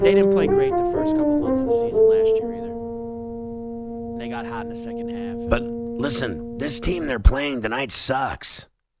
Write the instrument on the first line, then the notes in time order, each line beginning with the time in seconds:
tuba
0.00 G3
0.47 G4
0.71 F4
0.95 D#4
1.18 D4
1.45 C4
1.66 A#3
1.92 A3
2.40 A#3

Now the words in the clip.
They didn't play great the first couple months of the season last year either. And they got hot in the second half. But listen, this team they're playing tonight sucks,